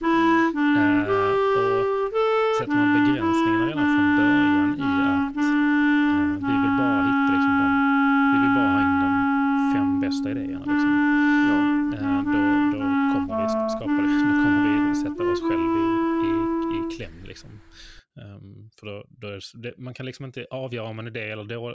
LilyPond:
\new Staff \with { instrumentName = "clarinet" } { \time 4/4 \tempo 4 = 113 e'4 d'4 g'2 | a'4 d'4 e'4 d'4~ | d'4 cis'4 d'2 | cis'1~ |
cis'1 | d'2~ d'8 cis'8 d'4 | cis'4 a4 d'2~ | d'8 f'8 e'2. | }